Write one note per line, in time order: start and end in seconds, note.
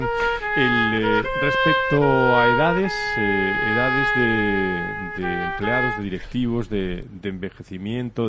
0.00 0.40 A#4
0.40 1.00 G#4
1.02 1.22 A#4
1.23 2.00 C5
2.00 2.80 A#4
2.82 5.21 G#4
5.21 5.61 G4
5.61 6.01 G#4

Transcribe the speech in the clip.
El, eh, respecto a edades, eh, edades de, de, empleados, de directivos, de, de envejecimiento,